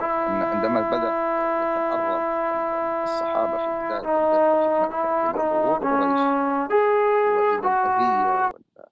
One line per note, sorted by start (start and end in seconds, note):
0.00 4.03 E4
4.03 4.90 D#4
4.90 5.34 E4
5.36 5.81 D#4
5.82 6.69 C#4
6.69 7.59 G#4
7.62 8.51 F#4